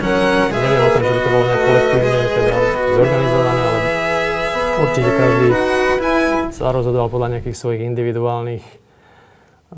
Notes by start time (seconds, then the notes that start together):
0.00 F#3 C#4 A#4 F#5
0.48 G#3 G#4 B4 E5
0.77 A#3
1.00 B3 F#4 D#5
1.52 A3
2.00 G#3 G#4
2.52 B3 A4
2.75 F#4
3.00 E3 G#4 E5
4.52 B3
4.99 C#4 A4 C#5
5.48 D#4 F#4 B4 F#5
5.98 E4 G#5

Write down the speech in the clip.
neviem o tom, že by to bolo nejak kolektívne teda zorganizované, ale určite každý sa rozhodoval podľa nejakých svojich individuálnych e,